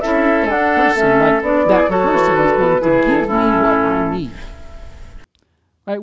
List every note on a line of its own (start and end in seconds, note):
0.00 0.48 C#4
0.00 0.48 E4
0.00 1.64 A4
0.00 0.47 E5
0.48 0.94 D4
0.48 0.95 F#5
0.94 1.41 A3
0.94 1.42 C#4
0.94 1.42 E5
1.41 1.88 B3
1.41 1.65 D4
1.41 1.90 D5
1.65 1.88 E4
1.65 1.89 G#4
1.88 2.10 F#3
1.88 2.79 F#4
1.88 2.81 A4
1.88 2.34 C#5
2.10 2.34 E3
2.34 2.57 D3
2.34 3.04 B4
2.57 2.81 B2
2.79 3.27 E3
2.79 3.26 E4
2.79 3.27 G#4
3.08 4.24 A4
3.27 4.20 A2
3.27 4.20 C#4
3.27 4.20 E4